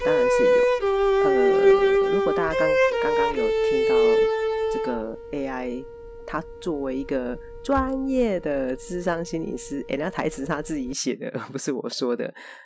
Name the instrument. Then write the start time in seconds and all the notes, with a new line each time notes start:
violin
0.00 B4
0.80 G4
2.51 C5
2.92 A#4
3.35 A4
5.02 A#4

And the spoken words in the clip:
当然是有。呃，如果大家刚刚刚有听到 这个 AI，他作为一个专业的智商心理师，诶，那台词他自己写的，不是我说的。